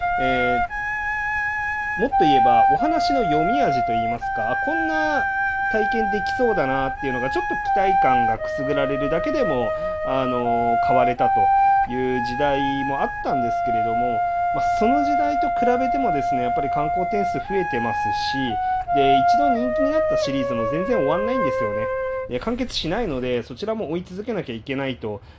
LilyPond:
\new Staff \with { instrumentName = "flute" } { \time 4/4 \tempo 4 = 86 f''4 gis''2 g''4 | f''2 g''2~ | g''2 gis''4 g''4 | dis''2. f''4 |
g''4 gis''2 f''4~ | f''1~ | f''4 gis''4. fis''8 f''4 | dis''4 cis''4 c''2 | }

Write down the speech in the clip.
えーもっと言えば、お話の読み味といいますか、あこんな体験できそうだなっていうのが、ちょっと期待感がくすぐられるだけでも、あの、買われたという時代もあったんですけれども、まあ、その時代と比べてもですね、やっぱり観光点数増えてますし、で、一度人気になったシリーズも全然終わんないんですよね。で完結しないので、そちらも追い続けなきゃいけないと。